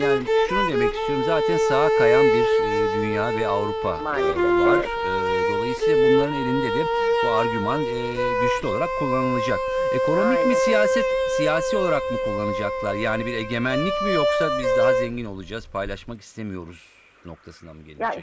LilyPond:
\new Staff \with { instrumentName = "violin" } { \time 4/4 \tempo 4 = 127 gis'8 a'8 b'8 gis'8 a'2~ | a'1~ | a'8. g'8 f'4 ais'4.~ ais'16~ | ais'16 a'4 ais'2~ ais'8.~ |
ais'4~ ais'16 b'4 c''4.~ c''16~ | c''1~ | c''1~ | c''4 d''2 c''4 | }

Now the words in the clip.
Yani şunu demek istiyorum zaten sağa kayan bir e, dünya ve Avrupa e, Maalesef, var. E, dolayısıyla bunların elinde de bu argüman e, güçlü olarak kullanılacak. Ekonomik Aynen. mi siyaset siyasi olarak mı kullanacaklar? Yani bir egemenlik mi yoksa biz daha zengin olacağız, paylaşmak istemiyoruz noktasına mı Ya gelecek?